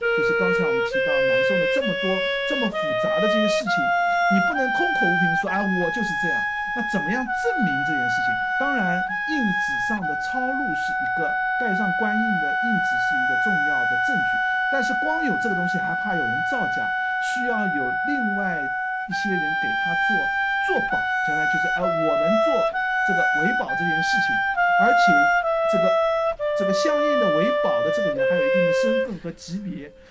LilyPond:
\new Staff \with { instrumentName = "clarinet" } { \time 4/4 \tempo 4 = 66 ais'4 c''4 cis''4 dis''4 | f''4 g''4 gis''2 | fis''2 gis''4 fis''4~ | fis''1~ |
fis''1~ | fis''4 g''2 fis''4 | e''4 fis''4 g''4 f''4 | e''4 d''2 c''4 | }